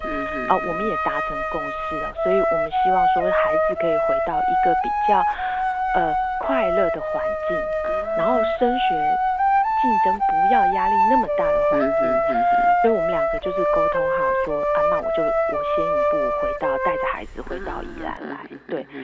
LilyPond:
\new Staff \with { instrumentName = "flute" } { \time 4/4 \tempo 4 = 112 dis''1 | e''4 fis''4 dis''4 e''4 | fis''4 gis''4 fis''2 | e''4 dis''2 e''4 |
fis''4. g''8 a''4 g''4 | a''4 d''4 e''4 f''4 | e''4 d''4 c''4 d''4 | e''4 d''2 c''4 | }